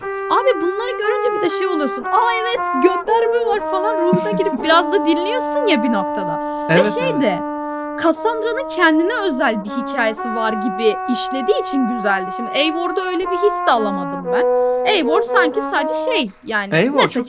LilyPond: \new Staff \with { instrumentName = "trombone" } { \time 4/4 \tempo 4 = 118 g'2 gis'4 g'4 | fis'4 f'4 ais4 dis'4~ | dis'4 d'2.~ | d'1 |
dis'2. cis'4 | fis'1~ | fis'2 f'4 cis'4 | b4. ais8 b8 cis'8 dis'4 | }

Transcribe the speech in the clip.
Abi bunları görünce bir de şey oluyorsun. Aa evet gönderme var falan. Ruhuna girip biraz da dinliyorsun ya bir noktada. Evet, Ve şey evet. Cassandra'nın kendine özel bir hikayesi var gibi işlediği için güzeldi. Şimdi Eivor'da öyle bir his de alamadım ben. Eivor sanki sadece şey yani Eivor ne çok